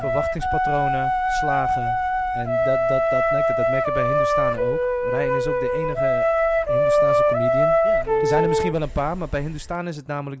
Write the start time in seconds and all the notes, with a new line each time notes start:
0.00 E5
0.38 F#5
2.45 E5
3.84 D5
4.56 B4
5.95 E5
6.65 D5
7.33 E5
8.05 A4